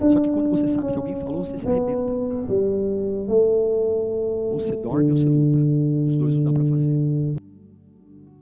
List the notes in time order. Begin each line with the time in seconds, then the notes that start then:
0.00 D4
0.81 C#4
1.65 B3
2.48 G3
3.27 A3
4.90 D3